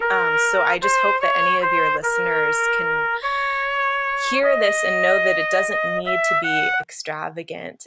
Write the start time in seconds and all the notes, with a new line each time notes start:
0.00 A#4
0.82 C5
1.20 C#5
1.61 C5
2.02 A#4
3.22 C#5
4.43 D#5
6.05 E5
6.43 F#5